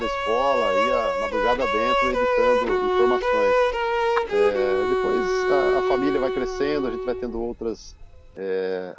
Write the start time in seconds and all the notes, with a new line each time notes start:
0.00 C#5
1.31 B4
1.60 C#5
2.13 B4
2.68 F#4
3.21 B4
3.72 A#4
4.29 G#4
4.54 F#4